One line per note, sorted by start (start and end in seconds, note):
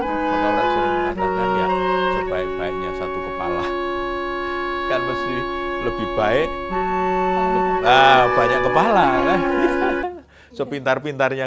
0.00 0.59 D#4
0.00 1.11 B4
0.00 1.12 G#5
0.07 1.14 G#3
0.59 1.14 F4
1.14 2.24 F#3
1.14 3.38 F#4
1.14 1.68 A#4
1.14 2.28 A#5
1.68 2.23 C5
2.24 6.68 C#4
2.24 7.82 C#5
2.24 6.69 G#5
3.38 6.70 F4
6.69 7.80 F#3
6.69 8.91 F#4
6.69 7.80 A5
7.82 8.93 B3
7.82 8.94 D5
7.82 10.03 G#5
8.91 10.03 C#4
8.91 10.02 F4
8.91 9.49 C#5
9.49 10.03 B4